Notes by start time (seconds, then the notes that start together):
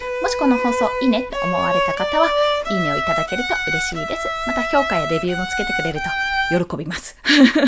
0.00 B4
1.32 C#5
1.97 D5
2.65 E5
3.27 F#5
3.95 E5
5.27 F#5
5.94 G5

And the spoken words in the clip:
もしこの放送いいねって思われた方は、いいねをいただけると嬉しいです。また評価やレビューもつけてくれると喜びます。